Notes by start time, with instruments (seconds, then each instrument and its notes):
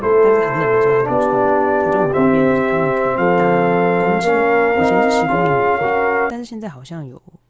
0.00 tuba A3, trombone E4, horn A4, trumpet C5
1.03 tuba B3, trombone D4, horn G4, trumpet D5
2.12 trombone C4, tuba C4, trumpet E5
3.17 tuba F3, horn A4, trumpet F5
4.22 tuba A#3, trombone C#4, horn A#4
4.75 tuba C4, trombone D#4
5.27 tuba C#4, trombone F4, horn G#4
5.78 trombone F#4, horn A#4